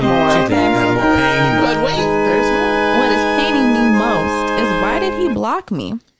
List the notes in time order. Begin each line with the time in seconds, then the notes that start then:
0.00 C4 G4 C5 D#5
0.47 D4 F4 A#4 F5
0.97 D#4 G5
1.48 D#3
1.95 G#3 B4 G#5
3.92 C5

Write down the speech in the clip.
mm-hmm. more. She okay, did had more pain. But wait, there's more. What is paining me most is why did he block me?